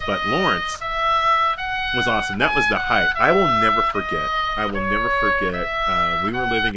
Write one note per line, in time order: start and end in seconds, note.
0.00 0.78 D#5
0.80 1.57 E5
1.57 2.36 F#5
2.39 2.75 G#5
2.75 3.14 F#5
3.14 3.93 E5
3.93 4.72 D#5
4.73 5.52 C#5
5.52 6.31 E5
6.33 6.71 F#5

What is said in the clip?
But Lawrence was awesome. That was the height. I will never forget. I will never forget. Uh, we were living